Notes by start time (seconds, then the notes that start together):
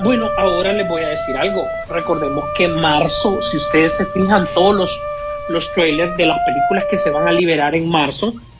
0.00 D5
0.63 E5
1.87 D5
5.87 D#5
6.19 F5
6.78 D5